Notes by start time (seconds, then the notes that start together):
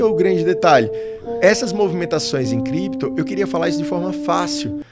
0.00 A3
1.24 A#3
2.42 C4
3.61 D4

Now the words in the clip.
é o grande detalhe? Essas movimentações em cripto, eu queria falar isso de forma fácil.